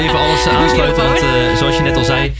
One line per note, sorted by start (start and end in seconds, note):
0.00 0.75 D#4
0.00 0.78 F#4
0.00 2.25 B4
0.00 0.76 A5
0.77 2.26 E4
0.77 2.26 G#5